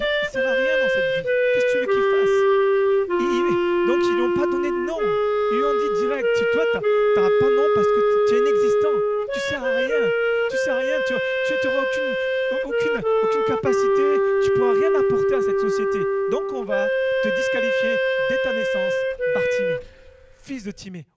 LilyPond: \new Staff \with { instrumentName = "clarinet" } { \time 4/4 \tempo 4 = 97 d''8 c''4. b'4 g'4~ | g'4 f'2. | gis'2 ais'4 gis'4~ | gis'2. cis''8 c''8 |
ais'4 c''2.~ | c''8 ais'8 a'4 g'2~ | g'2. c''4~ | c''2. b'4 | }